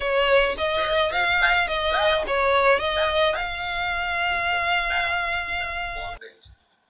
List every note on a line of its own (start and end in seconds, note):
0.00 0.55 C#5
0.57 1.11 D#5
1.11 1.67 F5
1.67 2.23 D#5
2.27 2.79 C#5
2.79 3.35 D#5
3.35 6.15 F5